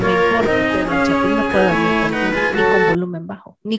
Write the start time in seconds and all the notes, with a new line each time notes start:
0.00 A#3 F4 A#4 C#5
0.44 C4 D#4 D#5
0.68 G#4
0.86 C#4 F5
1.09 C#5
1.27 G#5
1.51 B3 D#4
1.68 A3 E4 C#5
2.11 D#4 B4 F#5
2.32 G#3 F4 G#5
2.53 F#3 F#4 A4 A5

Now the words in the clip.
me importa, pero el chapín no puede dormir con tele, ni con volumen bajo, ni